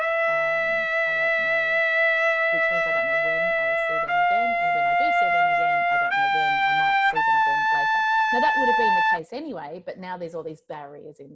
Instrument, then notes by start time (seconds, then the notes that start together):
trumpet
0.00 E5
4.07 F5
6.11 G5
7.15 A5